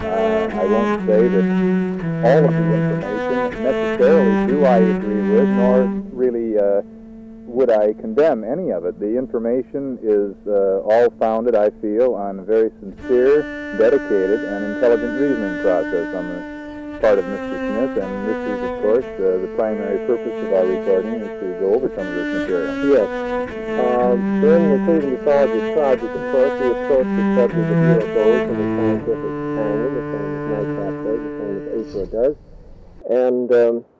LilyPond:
\new Staff \with { instrumentName = "cello" } { \time 4/4 \tempo 4 = 60 a8 gis8 fis4 e4 b8 a8 | g8 fis8 g4 a2~ | a1~ | a4 d'2.~ |
d'4 c'4 b4 a4~ | a2 d'8 cis'8 b8 a8 | g4 a4 b4 g8 e8 | a8 a,8 d2. | }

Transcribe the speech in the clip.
Uh, I won't say that all of the information necessarily do I agree with, nor really uh, would I condemn any of it. The information is uh, all founded, I feel, on a very sincere, dedicated, and intelligent reasoning process on the part of Mr. Smith, and this is, of course, uh, the primary purpose of our recording is to go over some of this material. Yes. Um, in the Cleveland Ufology Project, of course, we approach the subject of UFOs from a scientific angle, the same as NICAP does, the same as APRO does. And um,